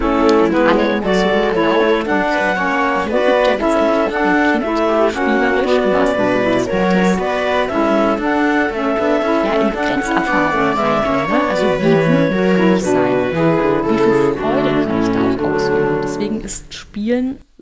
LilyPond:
<<
  \new Staff \with { instrumentName = "clarinet" } { \time 4/4 \tempo 4 = 117 a'4 b'8 cis''8 d''4 cis''4 | fis''2 d''4 e''4 | fis''4 e''4 fis''4 d''4~ | d''4 cis''4 d''4 e''4 |
fis''4 e''2 fis''4~ | fis''4 e''4 d''4 cis''4~ | cis''4 b'2 a'8 gis'8 | fis'4 e'8 fis'8 d'2 | }
  \new Staff \with { instrumentName = "viola" } { \time 4/4 e'2 a'2~ | a'8 b'8 cis''4 b'4 a'4~ | a'4. g'8 fis'2 | b'4 ais'4 b'4 a'4~ |
a'1 | d''4. cis''4 b'4. | ais'4 fis'4 gis'4 a'4 | d'4 cis'4 a2 | }
  \new Staff \with { instrumentName = "saxophone" } { \time 4/4 cis'4 b4 fis'4 e'4 | d'4 cis'4 fis'4 e'4 | d'4 e'4 cis'4 b8 cis'8 | d'8 e'8 fis'2 e'4 |
d'4 cis'8 d'8 e'8 cis'8 d'8 e'8 | d'8 cis'8 b8 cis'8 d'8 fis'8 g'8 cis'8 | fis'8 e'8 d'4 e'2 | a2 fis2 | }
  \new Staff \with { instrumentName = "cello" } { \time 4/4 a4 gis4 fis8 gis8 a4 | d'4 ais4 b4 cis'4 | d'4 a4 ais4 b4 | b,4 fis4 b4 cis'4 |
d'4 a8 b8 cis'8 a8 d'8 cis'8 | b8 a8 gis8 ais8 b4 e4 | fis4 b,4 e8 d8 cis4 | d4 a,4 d2 | }
>>